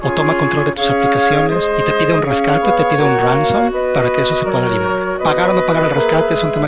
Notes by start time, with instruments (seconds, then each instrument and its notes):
0.00 bassoon C#3, clarinet F4, oboe G#4, flute C#5
0.75 bassoon C#4, clarinet G#4, oboe C#5, flute F5
1.49 bassoon G#3, oboe C5, flute D#5
2.22 bassoon C#4, oboe C#5, flute F5
2.60 bassoon B3
2.96 bassoon A#3, clarinet F#4, flute F#5
3.33 flute F5
3.71 bassoon B3, oboe B4, flute D#5
4.44 bassoon F#3, oboe A#4, flute C#5
5.18 bassoon B3, oboe B4, flute D#5
5.93 bassoon A#3, clarinet G#4, flute E5
6.29 bassoon G#3